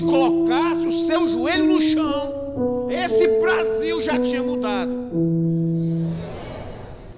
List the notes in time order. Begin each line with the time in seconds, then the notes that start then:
0.00 E4
1.53 D#4
2.05 C#4
2.57 B3
3.08 A3
4.10 B3
5.11 E3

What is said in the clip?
colocasse o seu joelho no chão, esse Brasil já tinha mudado.